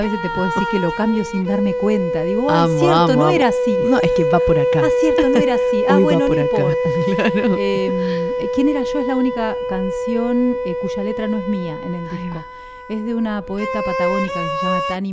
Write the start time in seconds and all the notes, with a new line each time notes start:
0.01 A#4
1.45 B4
13.57 C5
14.27 C#5